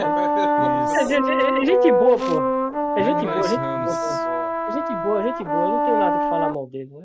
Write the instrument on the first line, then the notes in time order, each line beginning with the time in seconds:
trombone
0.00 D4
1.10 C4
1.65 B3
2.17 C4
2.72 D4
3.26 E4
5.44 D4